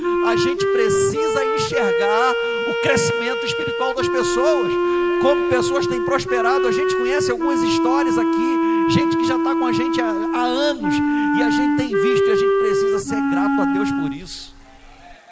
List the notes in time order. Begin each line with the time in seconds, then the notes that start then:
0.00 F4
0.56 G4
1.12 A4
1.70 A#4
3.97 F4
6.24 F#4
7.36 E4
10.79 D4
11.89 G4
13.03 C#4